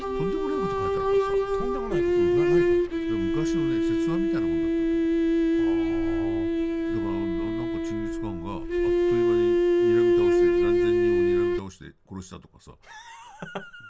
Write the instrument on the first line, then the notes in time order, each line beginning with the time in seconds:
viola
0.00 G4
1.90 F4
2.91 E4
8.69 F4